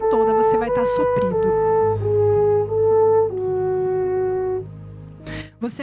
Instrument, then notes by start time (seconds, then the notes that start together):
horn
0.00 A4
0.65 B4
1.31 A4
2.00 G#4
2.68 A4
3.29 F#4